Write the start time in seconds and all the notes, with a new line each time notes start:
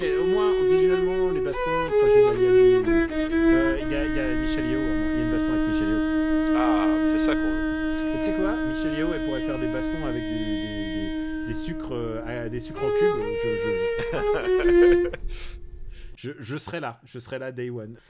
0.00 F#4
1.53 B4
1.88 G#4
2.36 F#4
2.85 E4
3.09 D#4
3.29 E4
3.79 D#4
12.75 G#4
13.21 A#4
14.15 G#4
14.41 F#4
14.62 F4